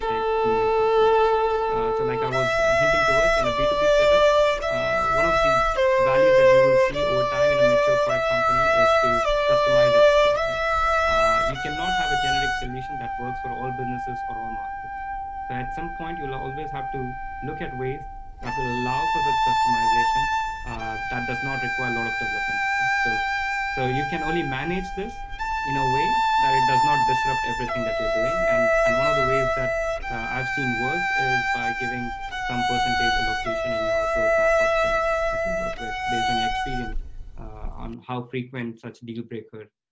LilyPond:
\new Staff \with { instrumentName = "violin" } { \time 4/4 \tempo 4 = 52 a'2 e''4 d''4 | e''4 c''4 d''4 e''4 | d''4 e''4 fis''4 g''4~ | g''1 |
a''2 g''2~ | g''2 a''2 | e''2 g''2 | fis''4 e''2 fis''4 | }